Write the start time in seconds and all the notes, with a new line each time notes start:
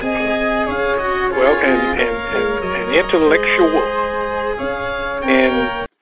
0.00 C4 G#4 D#5 G#5
0.66 C#4 C#5 F5
0.96 F#4 D#5
1.30 F4 G#4 C#5
1.64 C4 D#5
1.95 A#3 A#4 C#5 F5
2.31 G#3
2.61 F#3 D#5
3.24 G#3 G#4 C5
4.57 C#4 C#5 F5
5.21 C4 A#4 G5
5.53 A#3